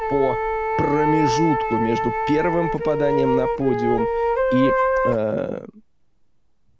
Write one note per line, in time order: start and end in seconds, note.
0.00 2.76 A4
2.79 3.58 A#4
3.60 3.97 G#4
3.97 4.35 A#4
4.35 5.14 C5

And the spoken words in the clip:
по промежутку между первым попаданием на подиум и э,